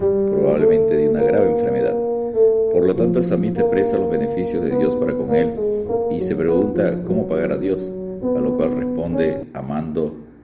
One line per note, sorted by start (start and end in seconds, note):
0.00 0.57 G3
0.59 1.17 A3
1.17 2.33 A#3
2.33 2.92 A3
2.97 3.55 F3
3.55 4.70 A#3
4.70 5.28 B3
5.28 5.56 A#3
5.56 5.85 G#3
5.89 6.18 A#3
6.18 6.47 F#3
6.47 6.74 B3
6.74 7.03 F3
7.07 8.22 F#3
8.22 9.10 B3
9.12 9.41 C#4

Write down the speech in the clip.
probablemente de una grave enfermedad. Por lo tanto, el salmista expresa los beneficios de Dios para con él y se pregunta cómo pagar a Dios, a lo cual responde amando,